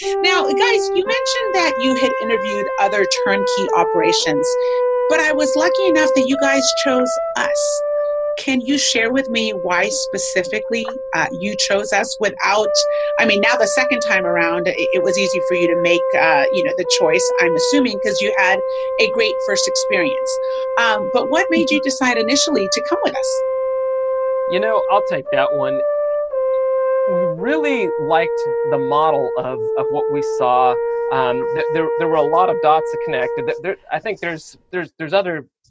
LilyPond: \new Staff \with { instrumentName = "horn" } { \time 4/4 \tempo 4 = 57 g'4 c''2 b'8 a'8 | b'4 c''4 e''4 d''4 | c''1 | d''2 c''2 |
b'4 c''2.~ | c''4 d''4 c''2 | d''4 c''4 ais'2 | a'4 ais'2. | }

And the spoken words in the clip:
Now, guys, you mentioned that you had interviewed other turnkey operations, but I was lucky enough that you guys chose us. Can you share with me why specifically uh, you chose us without? I mean, now the second time around, it, it was easy for you to make, uh, you know, the choice. I'm assuming because you had a great first experience. Um, but what made you decide initially to come with us? You know, I'll take that one. We really liked the model of of what we saw. Um, th- there, there were a lot of dots to connect. There, I think there's there's there's other